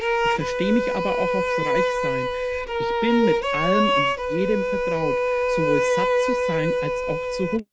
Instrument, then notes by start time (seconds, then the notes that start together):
violin
0.00 A#4
0.38 B4
2.66 A#4
3.42 C#5
4.17 B4